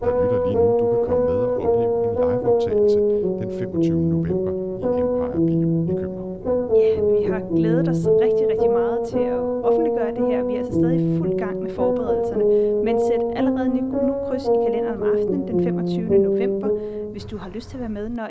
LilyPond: \new Staff \with { instrumentName = "tuba" } { \time 4/4 \tempo 4 = 112 b4 ais4 b4 ais4 | b8 ais8 gis4 fis4 e4 | fis4 b4 e4 fis4 | b8 a8 gis8 fis8 e4 a4 |
ais4 b4 ais4 b4 | e4 fis4 b8 ais8 gis4 | ais4 c'4 cis'4 ais4 | gis8 fis8 f4 g4 gis4 | }